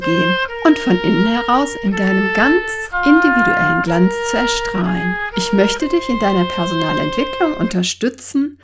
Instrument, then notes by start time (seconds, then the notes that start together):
oboe
0.00 C5
0.48 A#4
1.91 A4
2.91 F4
3.87 A#4
4.85 G#4
5.32 A#4
5.79 C5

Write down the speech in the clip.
gehen und von innen heraus in deinem ganz individuellen Glanz zu erstrahlen. Ich möchte dich in deiner Personalentwicklung unterstützen